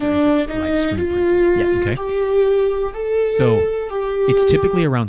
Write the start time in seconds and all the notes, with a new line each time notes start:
0.00 D4
0.48 D#4
0.97 F4
1.96 G4
2.93 A4
3.89 G4